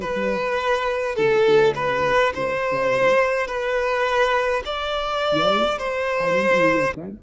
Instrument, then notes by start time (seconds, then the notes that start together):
violin
0.00 B4
1.15 A4
1.75 B4
2.34 C5
3.47 B4
4.65 D5
5.78 C5